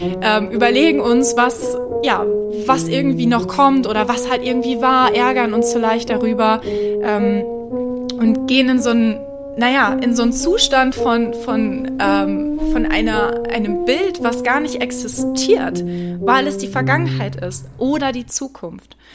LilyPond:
\new Staff \with { instrumentName = "tuba" } { \time 4/4 \tempo 4 = 111 fis4 gis4 ais4 b8 ais8 | gis4 e4~ e16 fis4 b8.~ | b16 ais4 gis4 ais4 b8.~ | b16 gis4 ais4 b4 c'8.~ |
c'16 cis'2 c'4 cis'8.~ | cis'16 ais4 c'4 d'4 dis'8.~ | dis'16 ais4 f'4 b4.~ b16 | c'4 f4 g4 c4 | }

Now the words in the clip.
ähm, überlegen uns, was ja, was irgendwie noch kommt oder was halt irgendwie war, ärgern uns vielleicht darüber ähm, und gehen in so ein, naja, in so einen Zustand von, von, ähm, von einer, einem Bild, was gar nicht existiert, weil es die Vergangenheit ist oder die Zukunft